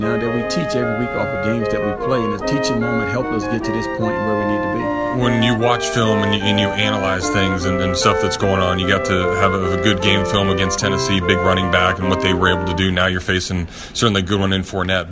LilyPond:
<<
  \new Staff \with { instrumentName = "trumpet" } { \time 4/4 \tempo 4 = 150 dis''2 f''2 | dis''4 cis''4 dis''4 f''4 | fis''8 gis''8 ais''4 a''2 | ais''4 a''4 g''4 a''4 |
g''2 f''4 e''4 | fis''4 g''4 e''4 f''4 | e''4 d''2 c''4 | f''4 d''4 c''4 ais'4 | }
  \new Staff \with { instrumentName = "horn" } { \time 4/4 c''8 cis''8 dis''4. cis''4. | c''4 ais'4 gis'2 | ais'8 c''8 cis''8 c''2~ c''8 | d''4 dis''4 d''8 e''4. |
d''4 c''8 b'8 a'8 b'8 c''4~ | c''4 d''4 c''4. b'8 | c''2 b'4 g'4 | c''4 ais'4 g'2 | }
  \new Staff \with { instrumentName = "trombone" } { \time 4/4 gis'1~ | gis'8 fis'8 f'4 dis'4 cis'4 | fis'4 g'4 f'2~ | f'4 g'8 fis'8 g'4 c'4 |
d'4 e'4 f'4 g'4 | a'4 g'2 f'4 | g'4 a'4 g'8 f'8 e'4 | f'2 dis'4 d'4 | }
  \new Staff \with { instrumentName = "tuba" } { \time 4/4 gis8 ais8 c'8 gis8 cis'4 cis4 | gis4 ais4 c'4 cis'4 | dis'4 e'4 f'4 dis'4 | d'4 c'4 ais4 a4 |
b4 c'4 d'4 c'4 | a4 b4 c'8 b8 a4 | g4 f4 g4 c4 | a4 ais4 c'4 g4 | }
>>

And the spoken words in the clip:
now that we teach every week off of games that we play. And the teaching moment helped us get to this point and where we need to be. When you watch film and you, and you analyze things and, and, stuff that's going on, you got to have a, a, good game film against Tennessee, big running back, and what they were able to do. Now you're facing certainly a good one in Fournette.